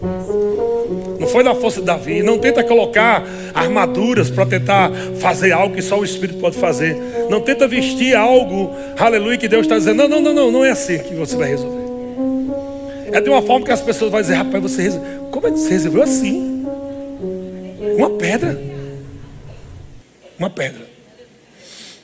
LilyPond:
\new Staff \with { instrumentName = "tuba" } { \time 4/4 \tempo 4 = 101 fis8 gis8 ais8 fis8 b4 fis8 gis8 | ais4 fis4 b4 b,4 | fis2. b4 | ais4 c'4 cis'2 |
dis'4 e'4 cis'4 b4~ | b8 c'8 cis'4 gis4 cis'4 | c'4 cis'4 dis'4 c'4 | cis'4 fis4 gis4 cis4 | }